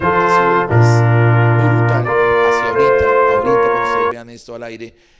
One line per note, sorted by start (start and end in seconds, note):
0.00 0.69 F3
0.00 0.68 F4
0.00 0.69 A4
0.00 0.69 C5
0.68 2.06 A#2
0.68 2.06 D4
0.68 2.05 F4
0.68 2.03 A#4
2.03 2.71 A#3
2.03 4.11 F4
2.03 2.74 A#4
2.03 2.72 D5
2.71 3.40 A3
2.71 3.43 C5
2.71 3.44 C5
3.43 4.11 A#3
3.43 4.11 A#4
3.43 4.11 C#5